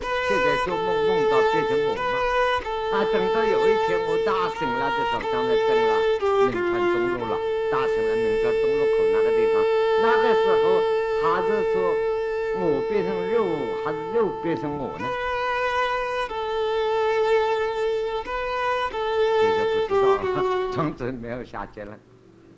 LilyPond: \new Staff \with { instrumentName = "violin" } { \time 4/4 \tempo 4 = 92 b'4 a'2 b'4 | a'2. ais'4 | a'4. g'8 f'4 a'4~ | a'1~ |
a'1~ | a'2. b'4~ | b'4 a'2. | b'4 a'4. g'8 fis'4 | }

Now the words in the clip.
现在做梦梦到变成我吗？啊，等到有一天我大醒了的时候，当然登了明川东路了，大醒了明川东路口那个地方，那个时候还是说我变成肉，还是肉变成我呢？这就不知道了，庄子没有下结论